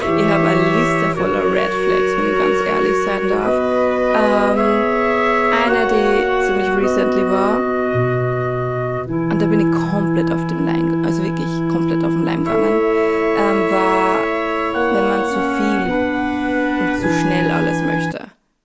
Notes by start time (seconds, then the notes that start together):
0.00 E3 G4 C#5 E5
1.13 F#3 F#4 A#4 C#5
3.41 B3 B4 D#5
4.55 G#4 C#5 E5
5.66 A#3 F#4 F#5
6.80 B3 B4 D#5
7.93 B2
9.06 E3 E4 G#5
12.45 A3 C#5 E5
14.73 A#3 F#5
15.30 C#4
15.85 B3 D4 B4
17.00 E3 G#5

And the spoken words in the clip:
Ich habe eine Liste voller Red Flags, wenn ich ganz ehrlich sein darf. Ähm, eine, die ziemlich recently war. Und da bin ich komplett auf dem Leim, also wirklich komplett auf dem Leim gegangen, ähm, war, wenn man zu viel und zu schnell alles möchte.